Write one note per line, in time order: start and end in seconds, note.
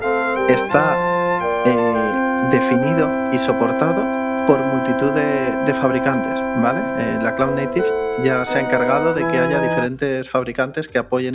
0.00 0.35 A3
0.00 0.68 C4
0.00 0.34 A4
0.00 0.35 F5
0.34 0.71 G3
0.34 0.69 A#4
0.34 0.70 G5
0.68 1.40 F3
0.68 2.80 F4
0.68 1.41 C5
0.68 1.40 A5
1.40 2.10 A#3
1.40 2.12 D5
1.40 1.75 G5
1.77 1.94 A5
1.94 7.76 G5
2.10 7.39 C4
2.10 8.48 C5
2.81 8.45 E4
7.43 7.75 B3
7.75 8.46 A3
7.75 9.19 F#5
8.45 9.14 B3
8.45 9.16 D#4
8.45 9.87 B4
9.14 9.84 E3
9.14 9.51 E4
9.14 9.87 G#5
9.51 9.87 D#4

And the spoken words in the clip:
Está eh, definido y soportado por multitud de, fabricantes, ¿vale? Eh, la Cloud Native ya se ha encargado de que haya diferentes fabricantes que apoyen